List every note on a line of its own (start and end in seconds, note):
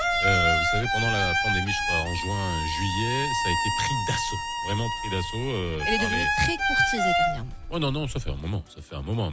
0.00 0.82 F5
0.83 1.66 G5
1.66 2.05 G#5
2.05 5.75 A#5
5.79 6.58 G#5
6.58 6.97 G5
6.97 7.38 F5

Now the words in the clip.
euh, vous savez, pendant la pandémie, je crois, en juin, juillet, ça a été pris d'assaut. Vraiment pris d'assaut. euh, Elle est devenue les- très courtisée dernièrement. Oh non, non, ça fait un moment, ça fait un moment.